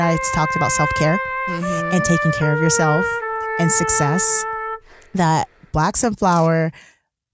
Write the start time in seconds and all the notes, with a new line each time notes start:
0.00 C5
1.61 D5
2.41 A#4
3.21 A4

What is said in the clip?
I talked about self care Mm-hmm. and taking care of yourself and success. That Black Sunflower